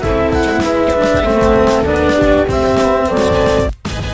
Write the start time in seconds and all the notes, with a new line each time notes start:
0.00 C4 E4 A4 E5
0.33 F#5
0.62 G#3 B4 E5
0.95 D4
1.23 A3 C4 A4
1.85 B3 D4 D5
2.14 G4
2.47 C4 E5
3.08 F#3 A4 D5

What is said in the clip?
But you make everything alright when you hold and you squeeze.